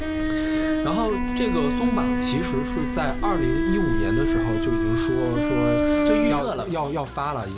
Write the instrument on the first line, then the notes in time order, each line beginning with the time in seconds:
viola
0.00 D#4
1.10 B3
3.21 E4
5.34 D4